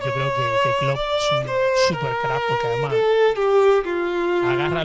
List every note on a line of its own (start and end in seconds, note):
0.00 0.95 C#5
0.95 1.43 D5
1.47 1.92 C5
1.92 2.89 A#4
2.89 3.35 A4
3.35 3.84 G4
3.84 4.81 F4